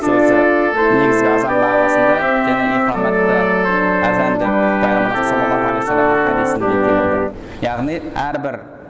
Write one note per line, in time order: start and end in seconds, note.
0.00 0.73 D4
0.00 0.74 F4
0.00 1.45 A4
0.00 0.75 D5
0.73 1.46 A3
0.73 1.45 E4
0.73 1.48 C5
1.45 2.19 B3
1.45 2.18 D4
1.45 2.91 G4
1.45 2.20 D5
2.19 2.93 C4
2.19 2.93 E5
2.93 4.41 F#3
2.93 3.67 A3
2.93 4.39 A4
2.93 3.64 D5
3.64 5.13 D4
3.64 4.37 C5
4.39 5.13 G3
4.39 5.85 G4
4.39 5.13 B4
5.13 5.86 C3
5.13 5.86 E4
5.13 6.59 A4
5.85 6.59 D3
5.85 6.23 D4
5.85 6.58 F#4
6.23 6.59 C4
6.59 7.34 G2
6.59 7.34 B3
6.59 7.33 D4
6.59 7.32 G4